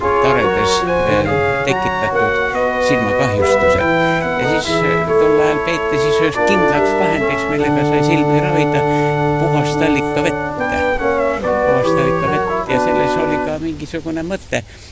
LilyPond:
<<
  \new Staff \with { instrumentName = "trumpet" } { \time 4/4 \tempo 4 = 142 cis''2 gis''4 f''4 | ais''4 fis''4 dis''2 | e''4 g''4 fis''4 e''4 | cis''2. d''4 |
e''2 fis''2~ | fis''1~ | fis''4 g''4 fis''8 e''8 d''4 | cis''2 b'2 | }
  \new Staff \with { instrumentName = "horn" } { \time 4/4 gis'4 ais'4 c''4 cis''4~ | cis''2 b'2~ | b'2~ b'8 a'8 gis'4 | a'2. f'4 |
ais'4 a'2.~ | a'1~ | a'4 b'4 cis''4 b'4~ | b'4 ais'4 fis'2 | }
  \new Staff \with { instrumentName = "trombone" } { \time 4/4 f'4 fis'2 gis'4 | fis'1 | b4 e'4. dis'8 e'4~ | e'2. d'4~ |
d'4 cis'4 d'2~ | d'1~ | d'2 cis'4 fis'4 | g'4 fis'8 e'8 d'2 | }
  \new Staff \with { instrumentName = "tuba" } { \time 4/4 cis'4 fis4 f8 dis8 cis4 | fis4 ais4 b2 | g8 fis8 e4 b4 e4 | a2. ais8 a8 |
g4 a4 d2~ | d2. d'4 | cis'4 b4 ais4 b4 | e4 fis4 b2 | }
>>